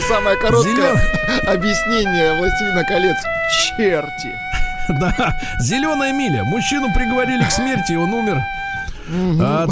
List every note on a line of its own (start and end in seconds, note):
0.00 0.60 B4
0.62 0.81 C#5
0.81 1.60 D#5
1.60 2.01 E5
2.04 2.42 G5
2.42 2.82 F#5
2.82 3.22 G5
3.23 3.63 E5
3.63 5.66 F#5
5.70 8.89 G5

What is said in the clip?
самое короткое Зелё- объяснение «Властелина колец». Черти. Да, зеленая миля. Мужчину приговорили к смерти, он умер. А,